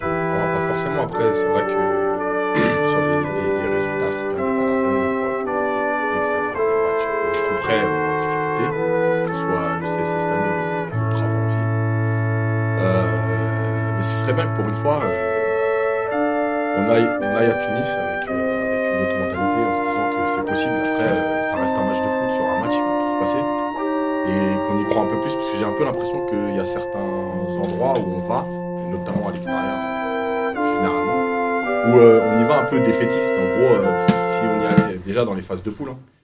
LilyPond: <<
  \new Staff \with { instrumentName = "trumpet" } { \time 4/4 \tempo 4 = 55 b'4 a'4 d''4 b'4 | e''4 d''4 c''2 | b'8 a'8 b'4 a'2~ | a'4.~ a'16 e''4 f''4 g''16~ |
g''8. dis''4 f''4 g''4 a''16~ | a''8. ais''2. a''16~ | a''2. g''4 | f''2 e''4 f''4 | }
  \new Staff \with { instrumentName = "horn" } { \time 4/4 g'4 a'8 g'8 a'4 g'4~ | g'4. gis'8 a'8 gis'8 a'4~ | a'4 gis'4 e'2~ | e'4.~ e'16 cis''4 d''4~ d''16~ |
d''8. c''4 ais'2 c''16~ | c''8. d''4 cis''4 c''4~ c''16~ | c''2.~ c''8 ais'8 | a'4 d''4 c''2 | }
  \new Staff \with { instrumentName = "trombone" } { \time 4/4 e'4 d'2. | c'4 d'4 e'4 fis'4 | b8 cis'8 d'4 cis'2~ | cis'4.~ cis'16 a'2 g'16~ |
g'4.~ g'16 f'4 dis'4~ dis'16~ | dis'8. f'4 g'2 f'16~ | f'2. e'4 | f'4 g'8 a'8 ais'4 a'4 | }
  \new Staff \with { instrumentName = "tuba" } { \time 4/4 e4 fis4. d8 g4 | c'4 b4 a4 dis4 | e2 a,2~ | a,4.~ a,16 a4 d'4 b16~ |
b8. c'4 d'4 dis'4 c'16~ | c'8. d'4 dis'4 e'4 f'16~ | f'4 f2 c'4 | d'8 c'8 b4 c'4 f4 | }
>>